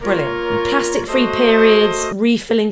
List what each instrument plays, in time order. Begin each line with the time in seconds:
0.00 bassoon A#3, clarinet F4, oboe A#4, flute C#5
1.07 bassoon A3, clarinet F#4, oboe C5, flute D#5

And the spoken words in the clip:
brilliant plastic free periods, refilling